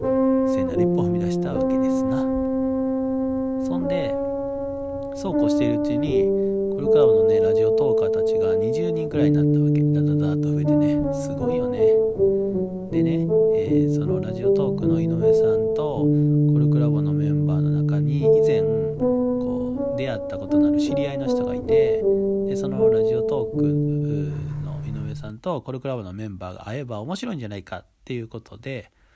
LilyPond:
\new Staff \with { instrumentName = "tuba" } { \time 4/4 \tempo 4 = 79 c'4 f4 c'2~ | c'4 cis'2 d'4 | g4 a2. | d2 d'8 cis'8 b8 a8 |
g8 fis8 e8 a8 d8 fis8 g8 e8 | a4 d2. | a4 b4 cis'4 d'8 cis'8 | b8 a8 g4 a4 d4 | }